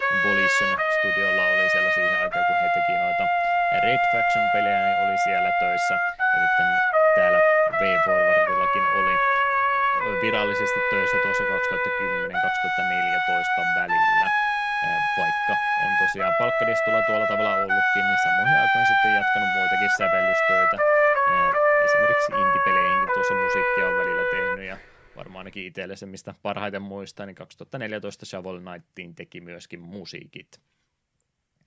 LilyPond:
\new Staff \with { instrumentName = "trumpet" } { \time 4/4 \tempo 4 = 78 cis''4 dis''2 f''4~ | f''1 | fis''4 dis''4 e''8 dis''8 cis''4~ | cis''4 b'2. |
fis''2 a''8 gis''4.~ | gis''4 e''2 fis''4 | g''4 fis''4 e''4 d''8 cis''8 | d''4 cis''4 b'2 | }